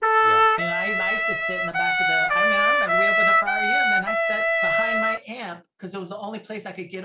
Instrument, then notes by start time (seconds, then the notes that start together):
trumpet
0.02 A4
0.58 E5
1.73 F#5
2.29 D5
2.87 E5
3.46 F#5
4.05 E5